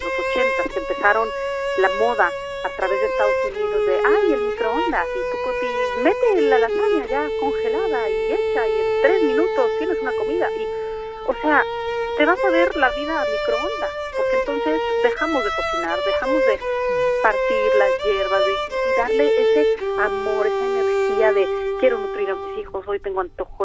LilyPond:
\new Staff \with { instrumentName = "violin" } { \time 4/4 \tempo 4 = 85 c''4 cis''2. | c''4 gis'4. ais'8 b'4~ | b'4 a'8 gis'8 a'2~ | a'1 |
ais'4. c''8 d''2 | c''8 ais'4 e''4 d''8 c''8 b'8~ | b'8 c''4 d''4 c''8 a'4 | g'1 | }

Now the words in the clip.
los ochentas, que empezaron la moda a través de Estados Unidos de, ay, el microondas, y tú y mete la lasaña ya congelada y hecha, y en tres minutos tienes una comida. Y, o sea, te vas a ver la vida a microondas porque entonces dejamos de cocinar, dejamos de partir las hierbas y, darle ese amor, esa energía de quiero nutrir a mis hijos, hoy tengo antojo